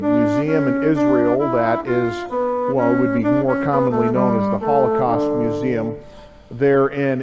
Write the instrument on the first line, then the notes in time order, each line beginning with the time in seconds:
bassoon
0.00 D4
0.45 C#4
0.94 D4
1.38 E4
1.85 F4
2.29 B3
2.75 C#4
3.22 D4
3.46 C#4
3.70 B3
3.90 A3
4.13 G3
4.59 A3
5.05 D3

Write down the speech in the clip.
museum in Israel that is, well, it would be more commonly known as the Holocaust Museum there in